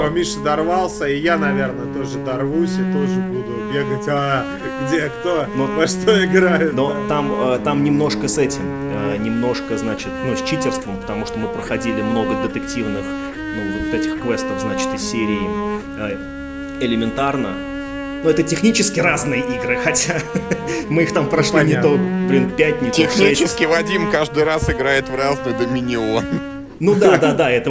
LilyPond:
\new Staff \with { instrumentName = "cello" } { \time 4/4 \tempo 4 = 72 gis4. g8 cis4 fis4 | gis4 cis'8 c'8 ais8 gis8 fis4 | gis4 gis,4 cis4 cis'4 | c'4 ais4 c'4 cis'4 |
dis'4 c'4 gis4 cis'4~ | cis'2. b4 | ais4 gis4 fis4 b4 | ais8 gis8 ais4 c'4 cis'4 | }